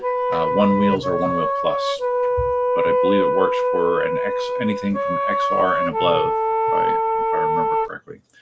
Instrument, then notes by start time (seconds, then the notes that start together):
saxophone
0.00 B4
1.00 C#5
1.98 B4
4.92 C#5
5.91 A4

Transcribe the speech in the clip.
uh, one wheels or one wheel plus. But I believe it works for an X anything from an XR and above, if I if I remember correctly.